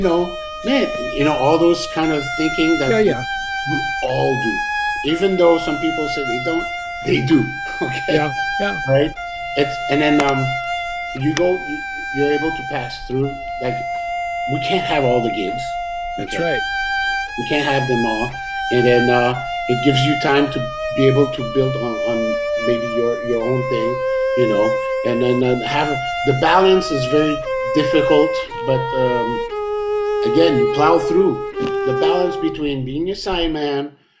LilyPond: \new Staff \with { instrumentName = "violin" } { \time 4/4 \tempo 4 = 59 dis''2 f''4 g''4 | gis''4 f''2 g''4~ | g''4 f''2 g''4~ | g''4 f''2. |
g''4 gis''4 g''4 f''4 | dis''4 d''2 c''4~ | c''4 f''4 dis''4 c''4 | ais'4 gis'2 g'4 | }